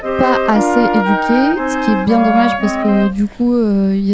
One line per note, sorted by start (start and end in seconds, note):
0.00 0.53 C4
0.00 0.53 G4
0.00 0.53 C5
0.00 0.51 D#5
0.51 1.05 D4
0.51 1.03 F4
0.51 1.55 A#4
0.51 1.03 F5
1.03 2.06 D#4
1.03 1.57 D#4
1.03 1.56 G5
1.55 2.05 C4
1.55 2.07 C5
1.55 2.08 G#5
2.05 2.57 G3
2.05 2.57 A#3
2.05 2.85 C#5
2.05 2.59 F5
2.57 3.12 G#3
2.57 3.08 C4
2.57 3.11 D#5
2.86 3.12 C5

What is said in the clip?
pas assez éduqué, ce qui est bien dommage parce que du coup, euh, il y